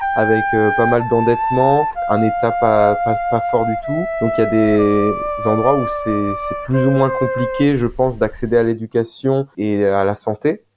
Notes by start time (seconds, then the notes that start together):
0.00 G5
0.97 A5
1.94 F5
3.82 E5
4.77 D5
6.72 C5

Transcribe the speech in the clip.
avec euh, pas mal d'endettement, un état pas, pas, pas, fort du tout. Donc il y a des endroits où c'est plus ou moins compliqué, je pense, d'accéder à l'éducation et à la santé.